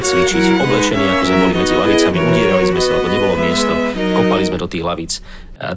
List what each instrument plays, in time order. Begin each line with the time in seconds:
0.00 cello A#3, viola F#4, violin C#5 F#5
0.30 cello F#3, viola E4, violin A#4
0.60 cello G#3, viola D#4, violin B4
0.92 cello A#3, viola C#4, violin C#5 E5
1.24 cello F#3, violin A#4
1.52 cello B3, viola D#4, violin F#4 D#5
1.82 viola E4, violin G#4
2.11 cello E3, viola F#4, violin A#4 C#5
2.44 cello F#3
2.72 cello B3, violin B4 D#5
3.34 cello G#3, viola B3, violin E5
3.93 cello F#3, viola D#4, violin A#4 D#5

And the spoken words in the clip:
cvičiť. Oblečení, ako sme boli medzi lavicami, udierali sme sa, lebo nebolo miesto, kopali sme do tých lavíc. A